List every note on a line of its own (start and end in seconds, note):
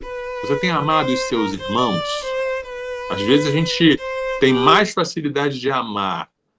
0.02 0.89 B4
0.89 1.31 C5
1.31 1.53 A#4
1.58 1.77 C5
1.77 2.22 D5
2.22 2.62 C5
2.62 3.95 B4
3.97 4.42 C5
4.43 4.84 G4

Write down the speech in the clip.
Você tem amado os seus irmãos? Às vezes a gente tem mais facilidade de amar